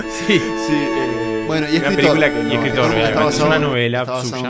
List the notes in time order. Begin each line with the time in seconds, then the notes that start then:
0.00 A3 E4 C#5 A5
1.50 D4 A4 F#5
3.01 D3 C4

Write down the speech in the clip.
sí. sí. eh, Bueno, y gran escritor. película que no. Y escritor, Está obviamente. basado- es una novela está basado suya.